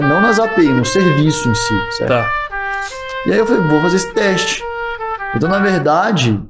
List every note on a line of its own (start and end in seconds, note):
0.00 0.40 G4
0.42 0.63 A4
0.64 0.81 A#4
0.81 1.23 C5
1.25 2.08 A#4
2.09 2.50 D5
2.50 2.90 G4
2.90 3.32 C5
3.35 4.13 A#4
4.13 4.55 A4
4.59 4.98 A#4
4.98 5.18 A4
5.18 5.39 G4
5.43 5.84 F#4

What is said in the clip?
Não nas API, no serviço em si, certo? Tá. E aí eu falei, vou fazer esse teste. Então, na verdade,